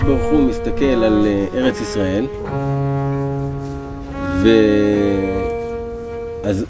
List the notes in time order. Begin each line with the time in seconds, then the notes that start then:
0.00 A#3
0.79 F#3
1.65 G#3
2.48 C#3
4.11 C#4
4.95 A#3